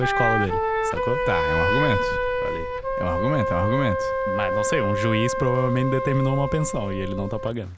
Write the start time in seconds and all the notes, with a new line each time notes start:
0.00 G4
0.48 A4
0.95 B4
2.82 C5